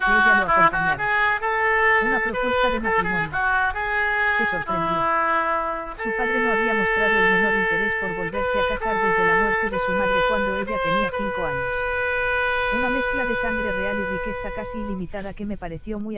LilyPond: \new Staff \with { instrumentName = "oboe" } { \time 4/4 \tempo 4 = 128 fis'4 e'8 fis'8 gis'4 a'4~ | a'4 b'4 a'8 gis'8 fis'4 | gis'2 e'2~ | e'8. a'2.~ a'16~ |
a'4.~ a'16 b'4 a'4~ a'16~ | a'8. b'2 c''4 b'16~ | b'1~ | b'1 | }